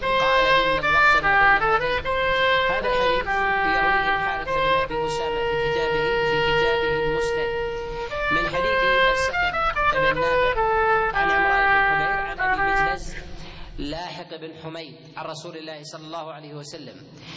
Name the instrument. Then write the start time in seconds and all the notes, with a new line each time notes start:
oboe
0.01 C5
0.82 D5
1.22 G4
1.60 A4
1.79 B4
2.04 C5
2.82 B4
3.25 G4
4.46 C5
4.89 A#4
8.10 D5
8.52 C5
9.32 F5
9.52 E5
9.75 D5
9.93 C5
10.15 B4
10.55 A4
11.13 G4
12.38 F#4
12.57 G4